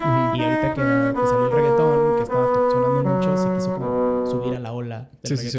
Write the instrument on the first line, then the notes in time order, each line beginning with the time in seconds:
bassoon
0.00 E4
0.38 D#4
0.76 C#4
1.14 B3
1.49 A#3
2.28 B3
3.03 F#3
3.78 B2